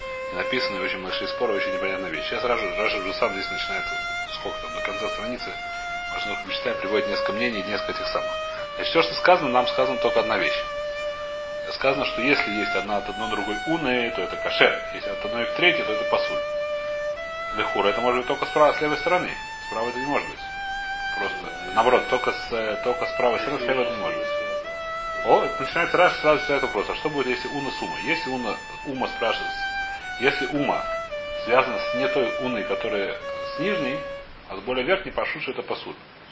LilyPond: \new Staff \with { instrumentName = "violin" } { \time 4/4 \tempo 4 = 56 c''4 cis''4 dis''4 f''4 | dis''4 f''4 cis''4 dis''4 | d''2. dis''8 f''8 | fis''4 e''4 d''2 |
e''4 fis''4 a''4 g''4 | fis''4 e''4 d''4 e''4 | fis''4 a''2 g''4 | fis''8 e''8 d''2 cis''4 | }